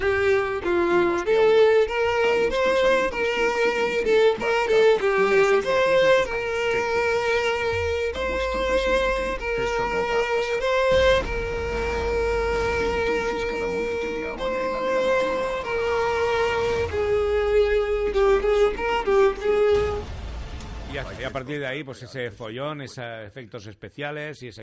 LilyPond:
\new Staff \with { instrumentName = "violin" } { \time 4/4 \tempo 4 = 96 g'4 f'4 a'4 ais'4 | c''4 ais'4. a'8 ais'8 a'8 | g'4 c''4 ais'2~ | ais'4 c''2 ais'4~ |
ais'4 c''4 ais'2~ | ais'2. c''4~ | c''4 ais'2 gis'4~ | gis'4 g'8 gis'8 ais'8 g'8 gis'4 | }